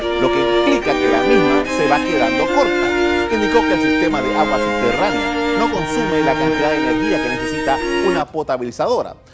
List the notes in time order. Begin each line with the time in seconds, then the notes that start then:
0.00 A#3 F4 A#4 D5
0.81 B3 D#4 G4 G5
1.23 D4
1.64 C4 D#4 C5 G#5
2.04 G5
2.46 D4 F4 F5
2.88 A#4
3.29 D#4 G5
4.09 G#3 C5 F5
4.94 A#3 D4 A#4
5.74 D#3 D#4 G5
6.58 D#4
7.01 G#5
7.39 A#5
7.80 C#4 F4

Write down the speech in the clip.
lo que implica que la misma se va quedando corta. Indicó que el sistema de agua subterránea no consume la cantidad de energía que necesita una potabilizadora.